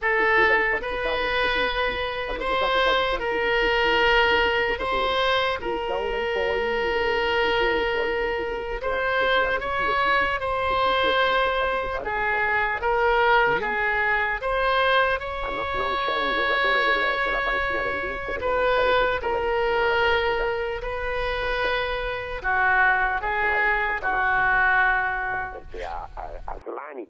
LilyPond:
\new Staff \with { instrumentName = "oboe" } { \time 4/4 \tempo 4 = 75 a'4 b'2 c''4 | ais'2 c''4 ais'4~ | ais'2. c''4 | cis''4 c''2 gis'4 |
ais'4 gis'4 c''4 cis''4~ | cis''2. b'4 | ais'2 b'2 | fis'4 gis'4 fis'2 | }